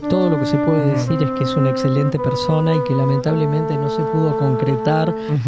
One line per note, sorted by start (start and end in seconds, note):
0.00 1.06 D4
1.06 2.13 C4
2.15 3.22 B3
3.23 5.36 A3